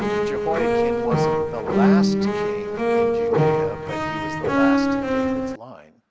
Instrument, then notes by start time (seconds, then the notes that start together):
double bass
0.00 G#3
0.57 A#3
1.12 D#3
1.71 G3
2.24 G#3
2.77 A#3
3.37 D#3
3.88 D#4
4.47 C#4
5.02 C4